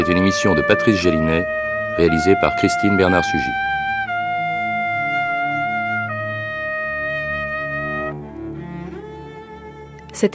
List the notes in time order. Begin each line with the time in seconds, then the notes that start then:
0.00 D5
1.03 D#5
2.06 F5
3.06 G5
4.07 F5
6.08 D#5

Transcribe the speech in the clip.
une émission de Patrice Gélinet, réalisée par Christine Bernard-Sugy. Cette